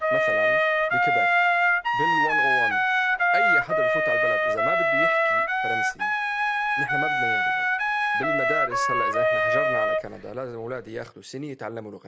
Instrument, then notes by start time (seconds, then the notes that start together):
trumpet
0.00 D#5
0.90 F5
1.84 A#5
2.29 G#5
2.71 F#5
3.19 F5
3.68 D#5
4.56 E5
5.47 F#5
5.99 G#5
6.87 F#5
7.79 G#5
8.22 E5
8.70 C#5
9.13 D#5